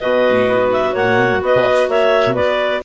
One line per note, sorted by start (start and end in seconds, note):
0.00 0.48 B2
0.00 2.82 F#4
0.00 0.92 B4
0.00 0.68 D#5
0.48 0.94 B3
0.72 0.96 E5
0.92 1.41 A#3
0.92 1.39 C#5
0.92 1.43 F#5
1.41 1.88 B3
1.41 1.90 B4
1.41 1.89 D#5
1.88 2.34 A#3
1.88 2.34 C#5
1.88 2.35 E5
2.34 2.81 B3
2.34 2.81 B4
2.34 2.82 D5